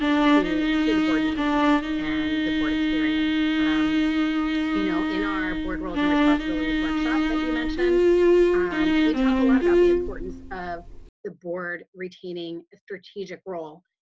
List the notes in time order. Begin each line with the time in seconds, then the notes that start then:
0.00 D4
0.44 D#4
1.36 D4
1.82 D#4
5.94 D4
6.39 D#4
7.77 F4
8.71 D#4
9.13 C4
9.61 F4